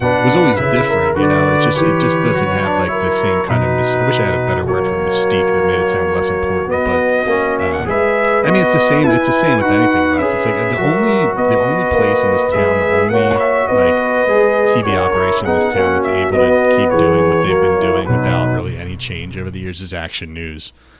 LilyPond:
<<
  \new Staff \with { instrumentName = "trumpet" } { \time 4/4 \tempo 4 = 103 fis''4 e''4 d''4 cis''4~ | cis''2 b'2 | cis''2.~ cis''8 dis''8~ | dis''4 e''16 fis''16 e''4 dis''4 gis''8~ |
gis''8 fis''4 e''2 dis''8~ | dis''4. e''4 fis''8 e''8 dis''8~ | dis''4. cis''4 fis''4 e''8 | dis''4 cis''2 b'4 | }
  \new Staff \with { instrumentName = "horn" } { \time 4/4 b'4. ais'8 b'2~ | b'4 ais'4 fis'2~ | fis'1~ | fis'4. b'2~ b'8~ |
b'2~ b'8 ais'4 b'8~ | b'2~ b'8 cis''4 b'8~ | b'4. ais'4 gis'8 fis'4~ | fis'4 gis'4 fis'8 e'8 dis'4 | }
  \new Staff \with { instrumentName = "trombone" } { \time 4/4 d'4 e'4 fis'4 g'4 | fis'8 d'8 e'4 dis'2 | ais2.~ ais8 b8~ | b8 cis'4 gis'4 fis'4 e'8~ |
e'8 fis'4 gis'4 fis'4.~ | fis'4. gis'4 fis'4.~ | fis'8 gis'4 fis'8 e'8 dis'8 cis'4 | b2 ais4 fis4 | }
  \new Staff \with { instrumentName = "tuba" } { \time 4/4 b,4 cis4 d4 e4 | fis2 b,2 | fis2.~ fis8 b8~ | b8 ais4 gis4 b4 e'8~ |
e'8 dis'4 cis'4 fis4 b8~ | b8 ais4 gis4 ais4 b8~ | b8 gis4 cis'4 b8 ais4 | b4 e4 fis4 b,4 | }
>>